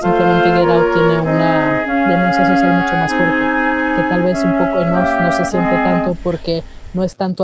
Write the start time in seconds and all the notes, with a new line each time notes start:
0.00 A3 F4 C5 F5
0.60 A#3 A#4 C#5
1.21 C4 D#4 G#4 D#5
1.85 C#4 F5
2.78 F#5
3.05 C4 D#4 G#5
4.29 C#4 E5
4.90 A#3 G4
5.50 G#3 C4 G#4 D#5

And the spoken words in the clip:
simplemente Get Out tiene una denuncia social mucho más fuerte que tal vez un poco en Oz no se siente tanto porque no es tanto